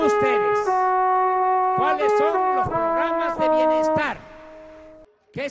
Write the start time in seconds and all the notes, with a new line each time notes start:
0.00 G#4
0.66 F#4
2.00 G#4
2.33 F#4
2.70 E4
3.36 D#4